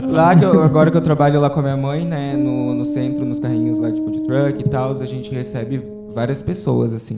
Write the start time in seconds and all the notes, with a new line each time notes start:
0.00 C4
1.15 C#4
2.29 D4
3.41 D#4
4.53 G#3